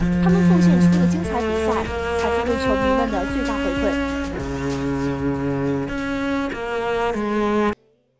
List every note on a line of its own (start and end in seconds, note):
0.00 1.23 F3
1.23 1.85 A3
1.86 2.47 A#3
2.47 3.08 C4
3.08 4.32 C#4
4.37 5.88 C#3
5.88 6.50 C#4
6.53 7.13 A#3
7.13 7.73 G#3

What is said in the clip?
他们奉献出的精彩比赛才是对球迷们的最大回馈。